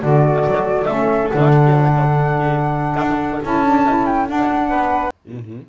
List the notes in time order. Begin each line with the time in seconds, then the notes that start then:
0.00 D3 F#4 A4 D5
0.46 F#3
0.85 A3 C#4 E5
1.30 D3 D4 F#5
2.97 D4
3.43 C#4 E4 A5
3.65 D4
3.86 E4
4.05 G5
4.27 D4 F#5
4.69 B3 B4